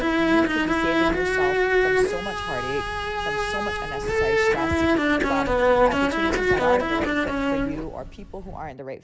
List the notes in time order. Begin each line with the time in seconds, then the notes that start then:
0.00 E4
0.46 D#4
0.67 E4
1.13 F#4
2.05 G#4
4.08 A4
4.54 E4
4.97 D4
5.23 C#4
5.46 B3
5.92 C#4
6.10 E4
6.36 F#4
6.58 B3
6.80 E4
7.04 D4
7.27 C#4